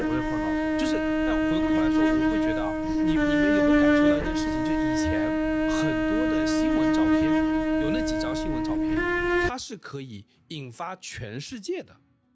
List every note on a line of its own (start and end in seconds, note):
0.00 3.15 D#4
3.15 4.21 D4
4.23 8.96 D#4
8.96 9.49 F4